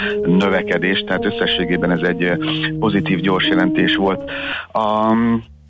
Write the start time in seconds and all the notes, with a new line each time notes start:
0.00 G#3
1.14 A#3
2.27 D#3
3.43 D#4
3.98 C#4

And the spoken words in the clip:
növekedés, tehát összességében ez egy pozitív gyors jelentés volt. A,